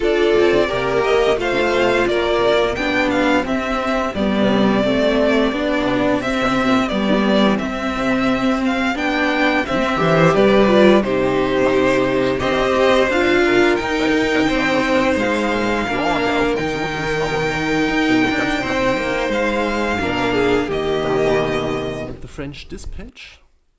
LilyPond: <<
  \new Staff \with { instrumentName = "violin" } { \time 4/4 \tempo 4 = 87 d''4. dis''8 f''4 d''4 | g''8 f''8 e''4 d''2~ | d''4 e''4 d''4 e''4~ | e''8 f''8 g''4 e''4 d''4 |
c''2 dis''4 f''4 | g''2 f''2 | g''1 | f''2 dis''2 | }
  \new Staff \with { instrumentName = "violin" } { \time 4/4 a'4 ais'4 c''4 ais'4 | g'1~ | g'1~ | g'2~ g'8 c''8 b'4 |
g'2 c''4. ais'8~ | ais'4 c''2 ais'4~ | ais'2. c''4~ | c''4 ais'8 gis'8 g'2 | }
  \new Staff \with { instrumentName = "viola" } { \time 4/4 f'4 g'4 f'2 | d'4 c'4 b4 c'4 | d'4 c'4 b4 c'4~ | c'4 d'4 c'8 g'4 f'8 |
dis'2 g'4 f'4 | dis'2. d'4 | dis'1~ | dis'4 d'4 ais2 | }
  \new Staff \with { instrumentName = "cello" } { \time 4/4 d'8 c'8 ais4 a4 ais4 | b4 c'4 g4 a4 | b4 c'4 g4 c'4~ | c'4 b4 c'8 e8 g4 |
c2 c'4 d'4 | dis'4 c'4 gis4 ais4 | dis2 dis'8 d'8 c'8 ais8 | gis4 ais4 dis2 | }
>>